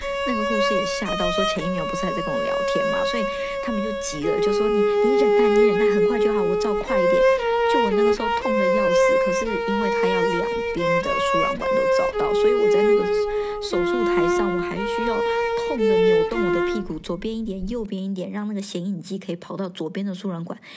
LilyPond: \new Staff \with { instrumentName = "violin" } { \time 4/4 \tempo 4 = 114 cis''2 dis''4 cis''4~ | cis''1 | gis'1~ | gis'4 c''4 ais'4 gis'8 ais'8 |
c''2 ais'2~ | ais'8 c''8 cis''4 c''4 gis'4~ | gis'2 f'2 | ais'2 a'4 f'4 | }